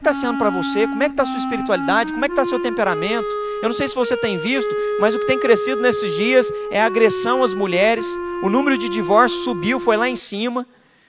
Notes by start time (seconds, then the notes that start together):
0.02 C#4
1.15 C4
1.71 C#4
1.99 D#4
2.27 F4
2.81 G#4
3.98 A#4
4.51 G#4
6.77 F#4
7.93 F4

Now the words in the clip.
está sendo para você? Como é que está a sua espiritualidade? Como é que está seu temperamento? Eu não sei se você tem visto, mas o que tem crescido nesses dias é a agressão às mulheres. O número de divórcios subiu, foi lá em cima.